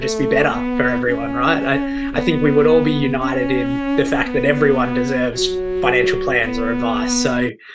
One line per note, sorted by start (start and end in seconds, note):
0.00 0.53 A3
0.53 1.06 B3
1.07 2.13 C#4
2.13 3.20 B3
3.20 4.24 C#4
4.24 5.31 B3
5.33 6.40 F#3
6.44 7.49 B3